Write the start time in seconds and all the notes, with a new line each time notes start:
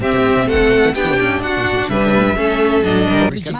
0.00 C4 G4 E5
0.46 A3 A4 F#5
0.94 B3 D4 G4 G5
1.20 C#4
1.39 D4 F#4 F#5
1.89 G3 B4 E5
2.35 A3 C#4 A4
2.83 F#3 D4 D#5
3.08 G3 A#4